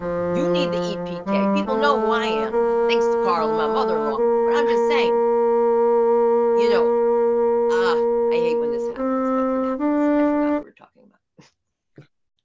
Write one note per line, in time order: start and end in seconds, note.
0.00 1.24 F3
1.25 1.65 G3
1.65 2.48 A3
2.51 3.34 A#3
3.35 4.15 A3
4.15 8.94 A#3
8.95 9.78 C4
9.78 10.61 D4